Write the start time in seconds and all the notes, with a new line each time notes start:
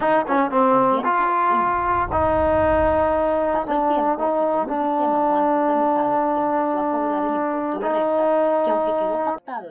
0.00 D#4
0.27 C#4
0.50 C4
1.03 F4
2.12 D#4
3.66 D4
4.18 D#4
4.67 D4
7.82 D#4